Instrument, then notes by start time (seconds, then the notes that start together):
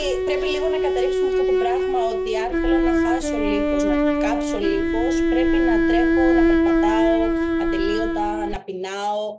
viola
0.00 F#4
2.50 E4
3.21 D4
4.61 E4